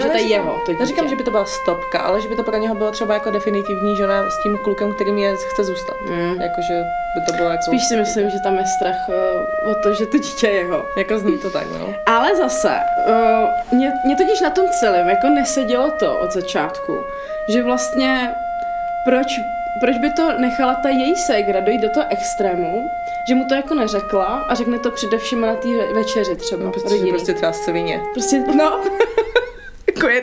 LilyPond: \new Staff \with { instrumentName = "flute" } { \time 4/4 \tempo 4 = 66 ais'4 c''2 cis''4 | dis''4 c''2 f''4~ | f''4 fis''4 dis''4 cis''4~ | cis''4 dis''4 f''4 fis''4 |
f''4 dis''4 cis''4 dis''4 | f''1~ | f''2 dis''4 cis''4 | c''4 ais'4 gis'4 g'4 | }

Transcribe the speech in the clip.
No, že to je jeho, to dítě. Neříkám, že by to byla stopka, ale že by to pro něho bylo třeba jako definitivní, že ona s tím klukem, kterým je, chce zůstat. Mm. Jakože by to bylo jako... Spíš si myslím, že tam je strach uh, o to, že to dítě je jeho. Jako zní to tak, no. Ale zase, uh, mě, mě totiž na tom celém jako nesedělo to od začátku, že vlastně proč, proč by to nechala ta její ségra dojít do toho extrému, že mu to jako neřekla a řekne to především na té večeři třeba no rodiny. prostě třeba svině. prostě no, jako je